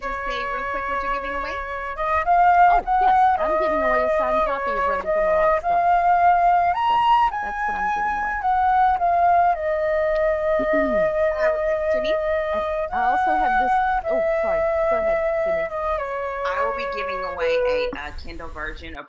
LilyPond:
\new Staff \with { instrumentName = "flute" } { \time 4/4 \tempo 4 = 107 cis''2.~ cis''8 dis''8 | f''4 fis''4 dis''2 | cis''4 dis''4 f''2 | ais''4 gis''2 fis''4 |
f''4 dis''2.~ | dis''2. fis''4~ | fis''4 e''2. | dis''8 cis''2~ cis''8 b'4 | }